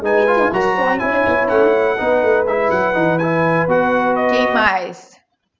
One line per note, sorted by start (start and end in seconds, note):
0.00 0.49 G#3
0.00 0.27 D#4
0.00 0.52 B4
0.00 0.53 G#5
0.27 0.51 F4
0.52 1.00 F#3
0.52 0.99 F#4
0.52 0.74 A#4
0.52 0.98 A#5
0.74 0.99 C5
0.98 1.25 C#4
0.98 1.96 E4
0.98 1.97 C#5
0.98 1.47 G#5
1.27 1.50 B3
1.48 1.99 A3
1.48 2.46 F#5
1.97 2.22 B3
1.97 2.46 D#4
1.97 4.66 B4
2.22 2.45 A3
2.45 2.70 G#3
2.45 2.93 E4
2.45 2.70 E5
2.70 2.94 F#3
2.70 3.18 F#5
2.93 3.67 E3
2.93 3.18 D#4
3.18 3.68 E4
3.18 3.67 G#5
3.67 4.65 B3
3.67 4.66 F#4
3.67 4.15 F#5
4.15 4.64 D#5